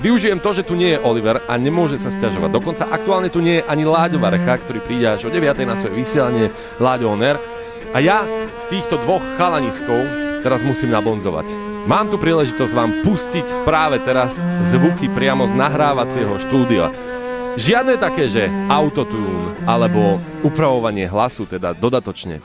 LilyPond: \new Staff \with { instrumentName = "cello" } { \time 4/4 \tempo 4 = 92 c'8 ais8 a4 ais8 gis8 g4 | a4 ais4 f4 ais4 | a8 g8 a4 ais2 | a4 ais4 c'4 d'4 |
dis'4 gis2 dis'4 | b4 c'4 f4 g4 | c4 c'4 b4 c'4 | g4 gis4 f4 dis4 | }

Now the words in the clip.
využijem to, že tu nie je Oliver a nemôže sa stiažovať. Dokonca aktuálne tu nie je ani Láďo Varecha, ktorý príde až o 9. na svoje vysielanie Láďo Oner. A ja týchto dvoch chalaniskov teraz musím nabonzovať. Mám tu príležitosť vám pustiť práve teraz zvuky priamo z nahrávacieho štúdia. Žiadne také, že autotune alebo upravovanie hlasu, teda dodatočne.